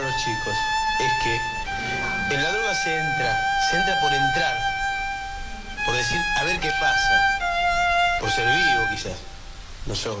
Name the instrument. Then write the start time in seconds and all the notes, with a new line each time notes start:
violin
0.00 A5
1.66 G5
5.76 G#5
6.61 G5
7.39 F5
8.22 G5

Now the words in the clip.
a los chicos es que en la droga se entra, se entra por entrar, por decir a ver qué pasa, por ser vivo quizás. No sos